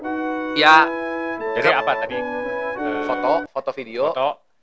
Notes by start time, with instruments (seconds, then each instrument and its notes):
0.00 tuba D#4, trombone F#4, horn B4, trumpet F#5
0.68 trombone E4, tuba E4, trumpet G#5
1.38 tuba A3, horn C#5, trumpet A5
2.08 tuba B3, trombone D4, horn B4, trumpet G#5
2.42 tuba C#4, trombone E4
2.74 tuba D4, trombone F#4, horn A4, trumpet F#5
3.11 horn B4